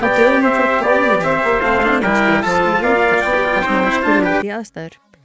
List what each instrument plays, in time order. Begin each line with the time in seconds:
0.00 bassoon B3, cello G4, trumpet D5 G5
0.42 bassoon C4, trumpet C5 E5
0.82 bassoon B3, trumpet D5
1.23 bassoon C4, trumpet C5 E5
1.43 bassoon A#3
1.60 bassoon A3, cello C4, trumpet F5
1.83 cello D4
2.02 bassoon G3, cello E4, trumpet A#4 G5
2.41 bassoon F3, cello F4, trumpet A4 A5
2.82 bassoon A#3, trumpet D5 F5
3.20 bassoon B3, trumpet G5
3.34 cello G4
3.44 cello F4
3.62 bassoon C4, cello D#4, trumpet C5
3.83 cello E4
4.02 bassoon D4, cello F4, trumpet A5
4.23 cello G4, trumpet B4 G5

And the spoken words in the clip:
Á dögunum fór bróðir hennar, Brian Spears, í viðtal þar sem hann var spurður út í aðstæður.